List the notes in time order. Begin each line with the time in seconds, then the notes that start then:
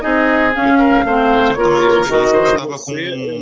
0.00 C4 D#4 G#4 D#5
0.53 C#4 F5
0.78 A#4
1.04 A3 C4 C5
1.53 A#3 F4 A#4 C#5
2.07 D#3 F#4 D#5
2.33 C5